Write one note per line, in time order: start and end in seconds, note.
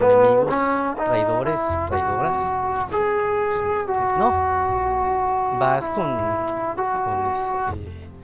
0.00 0.46 B3
0.48 0.97 C#4
0.98 1.44 D#4
1.44 1.91 E4
1.91 2.88 F#4
2.92 3.87 G#4
3.87 5.80 F#4
5.80 6.77 E4
6.77 7.73 F#4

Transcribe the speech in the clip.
enemigos, traidores, traidoras, este, no, vas con, con, este,